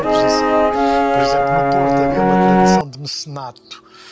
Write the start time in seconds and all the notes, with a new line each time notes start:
0.00 C4 D#4 G#4 D#5
0.71 C#4 F5
1.40 C#3
2.13 F#3 A#4 F#5